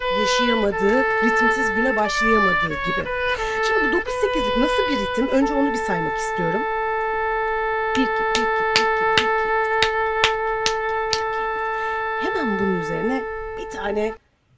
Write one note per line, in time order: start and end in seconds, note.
0.00 0.67 B4
0.71 2.03 A4
2.03 2.69 D5
2.69 3.03 C#5
3.04 3.37 B4
3.37 4.05 A4
4.05 5.40 B4
5.41 14.17 A4